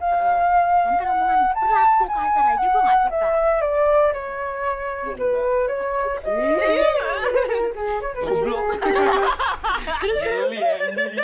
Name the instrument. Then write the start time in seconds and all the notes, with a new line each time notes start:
flute
0.00 F5
1.01 F#5
1.54 A5
2.07 G#5
2.57 F#5
3.10 E5
3.61 D5
4.13 C#5
5.18 B4
5.67 C#5
6.23 D#5
6.95 C#5
7.22 B4
7.47 A#4
7.75 G#4
8.01 C#5
8.14 B4
8.25 A#4
8.53 G#4
8.80 G4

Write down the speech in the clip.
Heeh. nah, jangan kan omongan perilaku kasar aja gue nggak suka aku enggak. Oh, oh so Ih. goblok. Geli ya